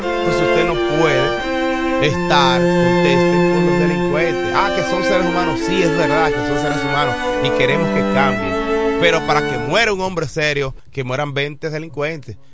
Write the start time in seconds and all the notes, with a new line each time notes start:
0.00 A3 F4 C5 F5
0.67 A#3 D5
0.74 G5
1.39 C4 E4 C5
2.09 F3 F4 A5
4.18 C4 G5
4.54 D5
4.86 E4 C5
5.24 A#4
5.59 C#4 A4 A5
6.30 D4 F#5
6.63 C#4
6.98 B3 B4
7.33 A3
7.69 G3 E5
8.37 A3 C#4 A4
9.06 D3 A3 F#5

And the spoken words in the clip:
Entonces usted no puede estar, conteste, con los delincuentes. Ah, que son seres humanos. Sí, es verdad que son seres humanos y queremos que cambien. Pero para que muera un hombre serio, que mueran 20 delincuentes